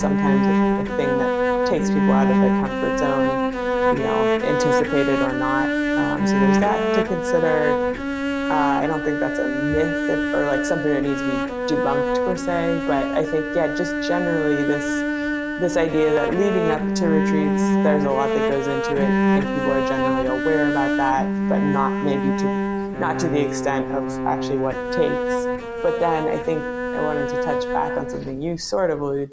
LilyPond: \new Staff \with { instrumentName = "cello" } { \time 4/4 \tempo 4 = 68 g4 b4 g4 c'4 | b8 a8 b8 cis'8 d'4 g8 a8 | b4 cis'4 d'2~ | d'8 cis'8 b4 cis'4 d'4~ |
d'2 ais8 a8 g4~ | g8 a8 ais8 g8 c'4 d'4 | g2 c2 | b4 ais4 b2 | }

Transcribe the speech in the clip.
sometimes a, a thing that takes people out of their comfort zone you know anticipated or not um, so there's that to consider uh, I don't think that's a myth or like something that needs to be debunked per se, but I think yeah, just generally this this idea that leading up to retreats, there's a lot that goes into it. I think people are generally aware about that, but not maybe to not to the extent of actually what takes. But then I think I wanted to touch back on something you sort of alluded